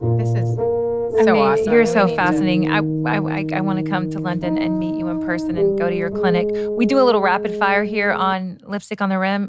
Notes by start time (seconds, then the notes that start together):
0.01 A#2
0.57 A#3
1.11 A3
1.68 A#3
2.20 D#3
4.41 D#4
5.56 G3
6.11 G#3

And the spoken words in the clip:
This is so I mean, awesome. You're so need to- fascinating. I I, I, I want to come to London and meet you in person and go to your clinic. We do a little rapid fire here on Lipstick on the Rim.